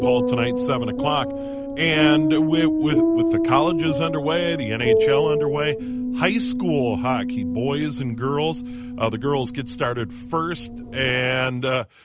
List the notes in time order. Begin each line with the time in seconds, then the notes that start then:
0.00 B3
0.97 C#4
1.91 D#4
2.92 E4
3.85 C#4
4.83 A3
5.78 B3